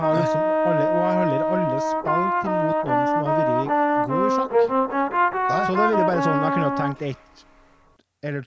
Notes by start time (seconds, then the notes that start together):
0.00 D#4
2.06 F4
2.45 D#4
2.86 D4
3.24 D#4
3.68 D4
4.08 C4
4.51 A#3
4.68 C4
4.90 C#4
5.12 F4
5.32 F#4
5.74 F4
5.92 D#4
6.14 C#4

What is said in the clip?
har liksom alle, og jeg har aldri, aldri spilt imot noen som har vært god i sjakk. Nei. Så det vært bare sånn, jeg kunne ha tenkt ett eller